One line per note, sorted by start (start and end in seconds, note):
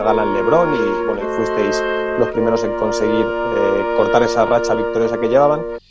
0.00 1.15 A#3
0.00 1.17 F4
0.00 1.15 C#5
0.06 1.19 A#4
1.15 2.31 A3
1.15 2.32 F#4
1.15 2.32 C5
1.15 2.33 D#5
2.32 5.78 A#3
2.32 5.78 F4
2.32 5.78 A#4
2.32 5.78 D5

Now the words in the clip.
Galán Lebrón y bueno, y fuisteis los primeros en conseguir cortar esa racha victoriosa que llevaban.